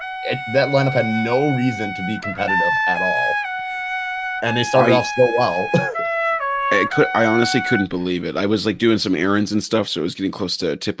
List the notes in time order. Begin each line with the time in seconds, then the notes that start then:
0.00 F#5
2.22 E5
2.37 F#5
2.47 A5
2.95 G#5
3.44 F#5
4.44 G#5
5.93 E5
6.39 C#5
6.90 F#5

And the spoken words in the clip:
it, that lineup had no reason to be competitive at all. And they started I- off so well. I could I honestly couldn't believe it. I was like doing some errands and stuff, so it was getting close to tip